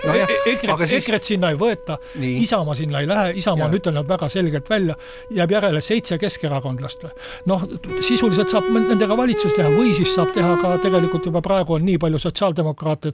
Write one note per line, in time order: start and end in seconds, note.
0.00 0.67 C#5
0.67 7.88 B4
7.88 9.26 F#4
9.31 10.00 G#4
10.02 10.35 F#4
10.35 10.68 F4
10.68 11.37 F#4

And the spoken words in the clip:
no? E-, EKRE, siis... EKRE-t sinna ei võeta, Isamaa sinna ei lähe, Isamaa ja. on ütelnud väga selgelt välja, jääb järele seitse keskerakondlast või. noh, sisuliselt saab nendega valitsus teha või siis saab teha ka tegelikult juba praegu on nii palju sotsiaaldemokraate,